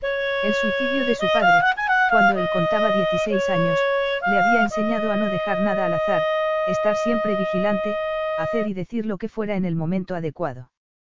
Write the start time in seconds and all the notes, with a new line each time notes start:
0.02 C#5
1.19 D#5
1.41 F5
1.61 F#5
1.76 G#5
1.88 F#5
2.10 F5
2.34 D#5
3.29 C#5
4.21 F5
4.69 D#5